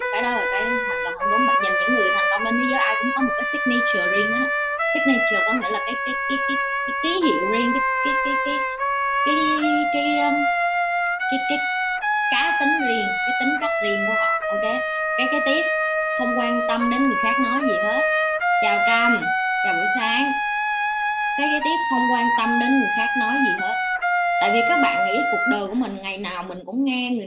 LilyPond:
\new Staff \with { instrumentName = "trumpet" } { \time 4/4 \tempo 4 = 75 b'4. cis''8 d''4 cis''4 | d''2 e''4 cis''4~ | cis''4 c''2 cis''4 | f''2 fis''4 gis''4 |
fis''4 e''4 dis''2~ | dis''4 cis''4 dis''4 f''4 | fis''4 gis''2 ais''4 | gis''4. fis''8 f''2 | }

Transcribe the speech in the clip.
Cái đó là cái hoàn toàn không đúng. Bạn nhìn những người thành công trên thế giới ai cũng có một cái signature riêng đó. Signature có nghĩa là cái cái cái cái, cái ký hiệu riêng cái cái cái cái cái cái um, cái, cái cá tính riêng cái tính cách riêng của họ ok? Cái cái tiếp không quan tâm đến người khác nói gì hết. Chào trâm chào buổi sáng. Cái cái tiếp không quan tâm đến người khác nói gì hết. Tại vì các bạn nghĩ cuộc đời của mình ngày nào mình cũng nghe người